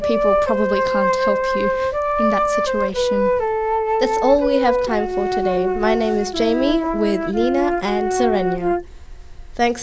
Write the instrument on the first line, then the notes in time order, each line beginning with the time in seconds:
flute
0.00 D5
0.46 C5
1.92 D5
2.66 C5
2.94 B4
3.39 A4
4.39 B4
4.87 F#4
6.33 E4
7.32 F4
7.83 F#4
8.58 F4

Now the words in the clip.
people probably can't help you in that situation. That's all we have time for today. My name is Jamie with Nina and Serenia. Thanks